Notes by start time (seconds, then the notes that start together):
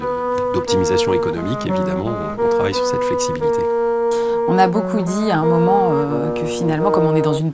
0.00 B3
0.66 A#3
1.36 G#3
1.67 F#3
2.05 G#3
2.36 A#3
2.70 B3
3.39 A#3
4.72 F#3
5.05 G#3
5.40 A#3
6.06 A#2
6.77 D#3